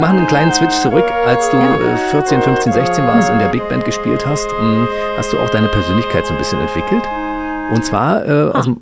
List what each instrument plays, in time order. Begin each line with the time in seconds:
0.00 bassoon G#3, clarinet D#4, oboe C5, flute G#5
0.48 flute F#5
0.90 bassoon A#3, clarinet A#4, oboe C#5, flute F5
1.38 clarinet G#4
1.77 bassoon D#4, clarinet F#4, flute F#5
2.25 bassoon D#3, oboe C5
2.65 bassoon F3, clarinet G#4, oboe C#5, flute F5
3.11 bassoon F#3
3.55 bassoon G#3, oboe C5, flute D#5
6.21 flute G#5
7.10 clarinet D#4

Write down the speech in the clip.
machen einen kleinen Switch zurück. Als du ja. 14, 15, 16 warst, mhm. in der Big Band gespielt hast, hm, hast du auch deine Persönlichkeit so ein bisschen entwickelt? Und zwar äh, aus, ah.